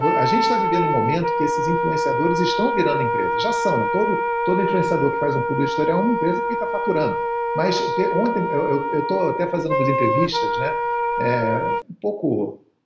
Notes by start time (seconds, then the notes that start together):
0.00 A4
1.20 A#4
9.67 C5
10.31 A#4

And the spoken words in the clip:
a gente está vivendo um momento que esses influenciadores estão virando empresas. Já são, né? todo, todo influenciador que faz um público editorial é uma empresa porque está faturando. Mas ontem eu estou até fazendo umas entrevistas, né? É, um pouco